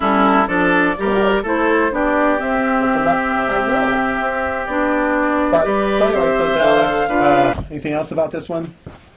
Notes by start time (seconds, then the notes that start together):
0.00 G3 C#4 E4 A4
0.47 F3 D4 A4 D5
0.97 G3 G4 A#4
1.43 A3 E4 A4 C5
1.90 B3 D4 G4 D5
2.38 C4 E5
3.35 C3
4.20 C4
4.66 B3 D4 D5
5.62 G3 G4 B4
6.12 C4 C5 E5
6.59 D3 A4 F5
7.07 D4 F4 B4